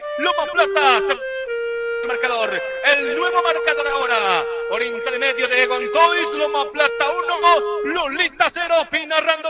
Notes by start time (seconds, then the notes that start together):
0.00 D5
0.56 G4
1.17 C5
1.46 A#4
2.38 C5
2.98 A#4
5.53 G#4
6.75 A#4
7.34 G#4